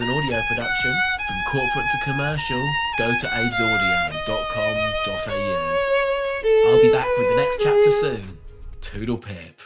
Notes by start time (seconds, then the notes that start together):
0.00 A#5
0.31 G#5
0.61 F#5
1.18 G#5
2.36 A#5
2.93 G#5
3.23 F#5
3.51 F5
4.11 D#5
5.28 C#5
6.42 A4
7.02 B4
7.58 G#4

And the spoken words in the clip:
and audio production, from corporate to commercial, go to abesaudio.com.au. I'll be back with the next chapter soon. Toodle pip.